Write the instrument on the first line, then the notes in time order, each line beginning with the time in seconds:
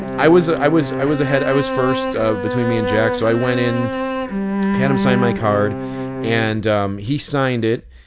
cello
0.00 C3
1.08 C4
2.16 B3
3.21 C4
4.30 G3
5.38 C3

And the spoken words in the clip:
I was I was I was ahead. I was first uh, between me and Jack. So I went in, had him sign my card, and um, he signed it.